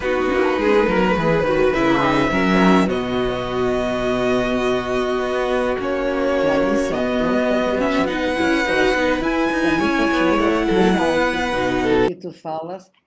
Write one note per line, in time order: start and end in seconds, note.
0.00 0.28 B3
0.00 1.17 D#4
0.00 0.59 F#4
0.00 1.72 B4
0.30 0.57 A#3
0.57 0.86 G#3
0.57 0.87 G#4
0.87 1.16 F#3
0.87 1.16 A#4
1.17 1.42 E3
1.17 1.47 G#4
1.17 2.30 B4
1.42 1.71 D#3
1.42 1.75 F#4
1.73 2.31 C#3
1.73 2.00 E4
1.73 2.88 E5
2.00 2.29 D#4
2.30 2.88 F#3
2.30 2.87 C#4
2.30 2.87 A#4
2.87 5.18 B2
2.87 5.76 B3
2.87 8.06 F#4
2.87 5.78 D#5
5.18 5.76 B3
5.78 6.92 A#3
5.78 6.91 C#4
5.78 6.93 C#5
6.91 7.77 B3
6.91 8.36 B3
6.91 7.79 D#5
7.77 8.06 C#4
7.77 8.06 E5
8.06 8.35 D#4
8.06 9.79 B4
8.06 9.22 F#5
8.35 8.65 C#4
8.35 8.63 E4
8.65 8.94 D#4
8.65 8.95 F#4
8.94 9.20 B3
8.94 9.22 D#4
9.20 9.49 E4
9.20 11.53 E4
9.20 10.38 G#5
9.51 9.80 D#4
9.79 10.09 C#4
9.79 10.65 C#5
10.11 10.37 B3
10.37 10.66 A3
10.37 12.08 F#5
10.66 10.98 F#3
10.66 10.95 A4
10.97 11.53 B3
10.97 11.83 B4
11.53 12.08 B2
11.53 12.08 D#4
11.83 12.08 A4